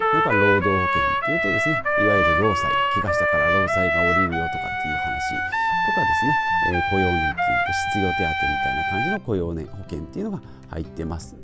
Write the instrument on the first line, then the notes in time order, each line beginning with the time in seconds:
trumpet
0.00 A4
0.29 B4
0.60 C#5
1.21 E5
1.84 D5
2.42 C#5
3.06 D5
3.67 E5
4.31 F#5
5.51 A5
6.72 G5
7.37 F5
7.65 G5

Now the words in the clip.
それから労働保険っていうとですねいわゆる労災。怪我したから労災が下りるよとかっていう話とかですね雇用年金で失業手当みたいな感じの雇用年保険っていうのが入ってます。